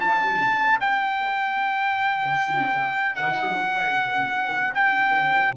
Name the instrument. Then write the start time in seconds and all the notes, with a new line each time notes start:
trumpet
0.00 A5
0.80 G5
3.15 F#5
4.74 G5